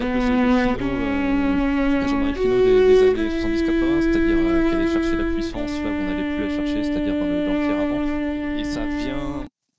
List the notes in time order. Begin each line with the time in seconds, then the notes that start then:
0.00 B3
0.79 C#4
2.35 F#4
3.16 E4
5.54 D4